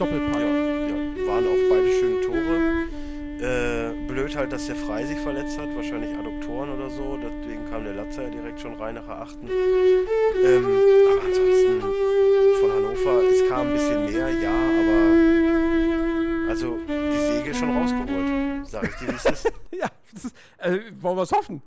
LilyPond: \new Staff \with { instrumentName = "viola" } { \time 4/4 \tempo 4 = 103 d'2 fis'2 | e'4 d'2.~ | d'1~ | d'1~ |
d'16 fis'4 a'8 fis'8 g'4 fis'8.~ | fis'16 g'2 fis'4 d'8.~ | d'16 e'2.~ e'8.~ | e'4 d'4 b4 cis'4 | }